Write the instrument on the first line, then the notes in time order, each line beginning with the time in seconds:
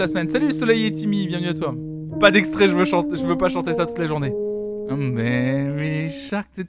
tuba
0.00 D#3
2.11 D#4
2.63 D4
3.16 C4
3.66 A#3
4.21 G#3
5.26 C#4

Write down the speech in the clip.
la semaine. Salut le soleil et Timmy, bienvenue à toi. Pas d'extrait, je veux chanter, je veux pas chanter ça toute la journée. Baby Shark,